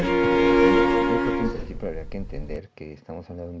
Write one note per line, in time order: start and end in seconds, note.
0.00 1.54 A#3
0.00 1.50 C#4
0.00 1.56 F4
0.00 1.52 A#4